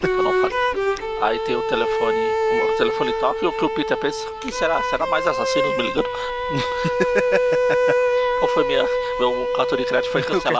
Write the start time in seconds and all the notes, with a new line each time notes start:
0.02 F#4
0.50 B4
0.74 G4
1.00 A4
4.51 B4
5.01 C5
5.96 B4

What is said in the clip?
eu não fale. Aí tem o telefone, o telefone toca e o que o Peter pensa, quem será? Será mais assassinos me ligando? Ou foi minha. Meu cartão de crédito foi cancelado?